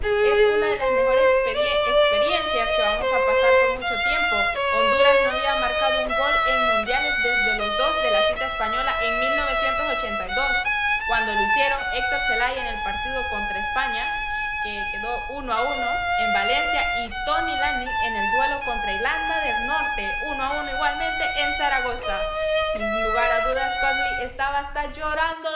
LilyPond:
\new Staff \with { instrumentName = "violin" } { \time 4/4 \tempo 4 = 79 gis'4 c''4 d''4 dis''4 | c''4 f''4 cis''4 dis''4 | e''4 fis''4 dis''4 e''4~ | e''4. fis''8 gis''8 a''4 fis''8~ |
fis''8 gis''2.~ gis''8~ | gis''8 f''2 fis''4 a''8~ | a''8 gis''2~ gis''8 fis''4~ | fis''4 dis''4 e''4 fis''4 | }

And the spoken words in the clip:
es una de las mejores experiencias que vamos a pasar por mucho tiempo. Honduras no había marcado un gol en mundiales desde los dos de la cita española en 1982, cuando lo hicieron Héctor Zelaya en el partido contra España, que quedó 1 a 1 en Valencia, y Tony Lani en el duelo contra Irlanda del Norte, 1 a 1 igualmente en Zaragoza. Sin lugar a dudas, Cosley estaba hasta llorando